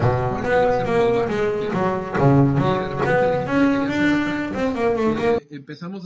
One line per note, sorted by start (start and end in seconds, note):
0.00 0.43 B2
0.43 0.85 B3
0.85 1.28 A#3
1.28 1.71 G#3
1.73 2.16 F#3
2.18 2.57 C#3
2.57 3.01 F#3
3.05 3.46 B3
3.46 3.88 C#4
3.88 4.52 D4
4.53 4.75 C4
4.75 4.95 A#3
4.95 5.17 A3
5.18 5.38 A#3